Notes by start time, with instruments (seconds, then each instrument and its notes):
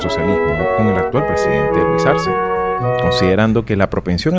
0.00 tuba C#4, trombone E4, horn G#4, trumpet E5
0.28 tuba B3
0.56 tuba A#3, trombone F#4, horn C#5
0.83 horn A#4
1.13 tuba G#3, trombone G#4, horn B4, trumpet D#5
1.41 tuba F#3
1.68 tuba E3, trumpet C#5
2.24 tuba F#3, trombone F#4, horn A#4
2.79 tuba B2, horn B4, trumpet D#5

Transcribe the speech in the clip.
Socialismo con el actual presidente Luis Arce considerando que la propensión a